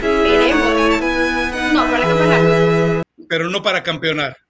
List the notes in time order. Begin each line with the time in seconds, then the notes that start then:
0.00 C#4 E4 G#4 E5
0.26 B3
0.48 A3 C#5 F#5
0.77 G#5
0.90 A5
0.99 B3 B4 G#5
1.51 D#4 F#5
1.76 E5
2.01 E3 G#4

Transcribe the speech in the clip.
Veremos. No, para campeonar no. Pero no para campeonar.